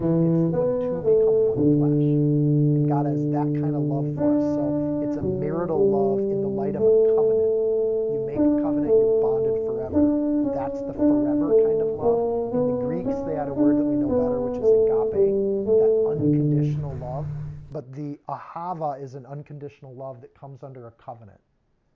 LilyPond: \new Staff \with { instrumentName = "tuba" } { \time 4/4 \tempo 4 = 115 e4 b4 a4 d4~ | d1 | d'2 fis4 g4~ | g4 a2. |
d'4 a2 d'4 | cis'4 d'4 a4 ais4 | b4 cis'4 d'4 b4 | a4 g4 a4 d4 | }